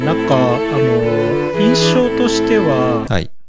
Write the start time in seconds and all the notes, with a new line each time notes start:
0.00 A2 C4 E4 A4
0.48 A3 E4 A4
1.02 D3 F4 B4
1.52 E3 E4 G#4
1.79 D4
2.01 A2 C4 E4 A4